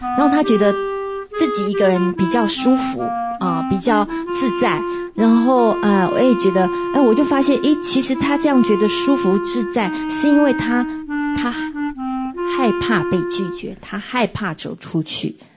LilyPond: \new Staff \with { instrumentName = "clarinet" } { \time 4/4 \tempo 4 = 141 b4 g'2 gis'4 | g'8 f'8 e'4 c'4 ais4 | c'4 d'8 e'8 f'2 | e'4 f'2.~ |
f'2. e'4 | f'2. dis'4~ | dis'2 d'4 dis'8 d'8 | c'4 f'2. | }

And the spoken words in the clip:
然后他觉得自己一个人比较舒服啊、比较自在。然后呃，我也觉得，哎，我就发现，诶，其实他这样觉得舒服自在，是因为他他害怕被拒绝，他害怕走出去，